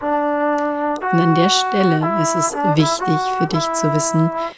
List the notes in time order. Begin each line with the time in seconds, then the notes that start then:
0.01 D4
1.01 F#4
2.02 E4
2.53 D4
2.78 E4
2.99 F#4
3.53 E4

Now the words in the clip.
Und an der Stelle ist es wichtig für dich zu wissen,